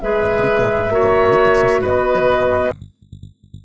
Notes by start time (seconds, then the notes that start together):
0.00 G#3 G#4 B4 E5
0.89 A#3 F#4 C#5
1.81 B3 B4 D#5